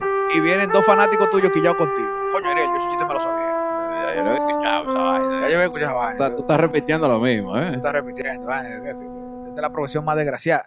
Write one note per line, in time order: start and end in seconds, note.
0.00 0.69 G4
0.69 1.38 A4
1.39 2.42 G4
2.42 3.11 F4
3.11 4.14 E4
4.14 4.83 D4
4.83 5.52 C4
5.52 10.32 B3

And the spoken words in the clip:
y vienen dos fanáticos tuyos quillados contigo. Coño, Ariel, yo ese chiste me lo sabía. Ya yo no he escuchado esa vaina. Ya yo había escuchado esa vaina. Tú estás- tú estás repitiendo lo mismo, Tú ¿eh? estás repitiendo, vaina, esta es la profesión más desgraciada.